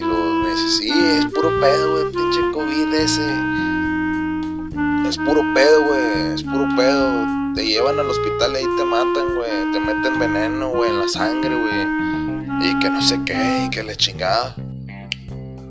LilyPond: \new Staff \with { instrumentName = "clarinet" } { \time 4/4 \tempo 4 = 140 e'2 d'4 g'4~ | g'4 f'4 dis'2~ | dis'2. d'4 | dis'2. cis'4~ |
cis'2 gis'2 | f'2 dis'2~ | dis'4 f'4 dis'2~ | dis'4 cis'2 c'4 | }